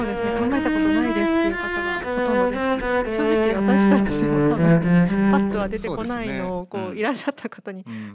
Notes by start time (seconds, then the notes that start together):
0.00 A#3
0.52 D#4
1.03 E4
1.51 F4
2.03 B3
2.53 C4
2.80 B3
3.05 A3
3.55 G3
4.08 D3
4.56 E3
4.83 F3
5.07 G3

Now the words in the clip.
そうですね。考えたことないですっていう方がほとんどでしたね。正直私たちでも多分、パッとは出てこないのをこういらっしゃった方にうん。